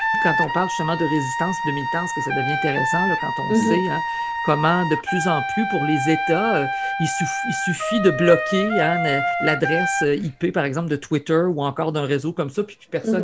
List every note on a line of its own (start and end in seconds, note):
0.00 0.46 A5
0.47 2.29 A#5
2.29 2.74 G5
2.74 3.19 A5
3.19 5.02 A#5
5.05 7.79 G5
7.79 8.69 D#5
8.69 9.60 F5
9.62 10.08 G5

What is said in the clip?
Quand on parle justement de résistance, de militance, que ça devient intéressant quand on mm-hmm. sait hein, comment de plus en plus pour les États, euh, il, suffit de bloquer hein, l'adresse euh, IP, par exemple, de Twitter ou encore d'un réseau comme ça, puis personne